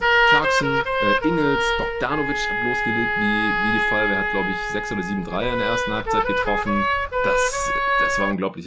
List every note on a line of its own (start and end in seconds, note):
0.00 0.42 A#4
0.43 0.62 C5
0.62 0.83 A#4
0.85 1.21 C5
1.21 2.04 A#4
2.09 5.40 G#4
5.40 6.03 B4
6.05 6.24 A4
6.24 6.45 B4
6.45 6.65 G#4
6.65 7.07 C#5
7.11 7.51 B4
7.51 8.34 C#5